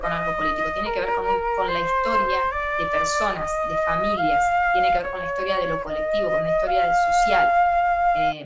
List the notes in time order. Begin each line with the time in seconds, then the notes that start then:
0.02 D#5
0.85 A#4
1.68 C5
2.51 D5
3.35 D#5
4.17 F5
5.02 C#5
5.86 D#5
6.66 F5